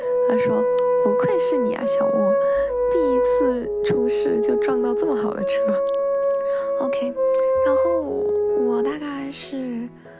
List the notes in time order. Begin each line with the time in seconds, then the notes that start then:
0.00 B4
1.79 C#5
2.68 B4
3.62 G#4
5.36 C#5
7.15 C5
8.06 G#4